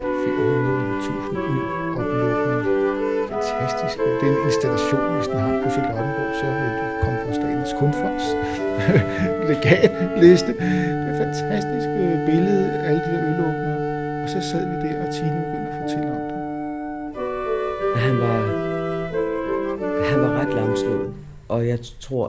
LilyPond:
<<
  \new Staff \with { instrumentName = "flute" } { \time 4/4 \tempo 4 = 91 b'2 cis''4 d''4 | b'4 e''4 c''4 d''4 | e''8 f''8 g''2 fis''4~ | fis''4 e''2. |
fis''1~ | fis''1~ | fis''2 d''2 | e''4 c''4 d''4 b'4 | }
  \new Staff \with { instrumentName = "viola" } { \time 4/4 fis'4 g'2 a'4 | g'8 a'8 b'4 a'4. g'8~ | g'4 a'2. | b'2 a'2~ |
a'1~ | a'1~ | a'2 b'2~ | b'4. a'16 g'16 a'4 g'4 | }
  \new Staff \with { instrumentName = "clarinet" } { \time 4/4 d'2 e'4 d'4~ | d'4 b4 e'4 d'4 | c'8 d'8 e'2 d'4~ | d'2. cis'4 |
d'1~ | d'1~ | d'2 fis'4 g'4~ | g'4 e'4 d'2 | }
  \new Staff \with { instrumentName = "tuba" } { \time 4/4 b8 a8 g4 fis8 e8 fis4 | g4 gis4 a4 b4 | c'4 cis'2 d'8 cis'8 | b8 a8 g4 a2 |
d1~ | d1 | d'2 b8 a8 g8 fis8 | e4 a8 g8 fis8 d8 g4 | }
>>